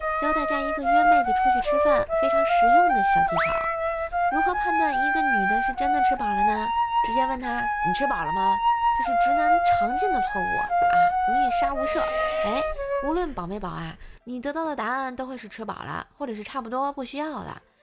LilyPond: \new Staff \with { instrumentName = "flute" } { \time 4/4 \tempo 4 = 146 dis''2 f''4 fis''4 | d''4 e''4 f''4 g''4 | e''2 f''8 g''8 gis''4 | g''2 fis''4 gis''4 |
ais''2 gis''2 | ais''2 f''2 | fis''4 gis''4 f''4 fis''4 | f''8 dis''2~ dis''8 cis''4 | }